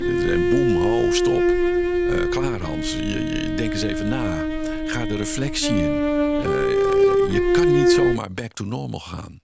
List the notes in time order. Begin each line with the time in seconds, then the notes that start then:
0.00 F4
2.61 D#4
5.61 D4
6.44 G4
7.31 F4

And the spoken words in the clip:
een boem, ho, stop. Eh, klaar Hans, je, je, denk eens even na. Ga de reflectie in. Eh, je kan niet zomaar back to normal gaan.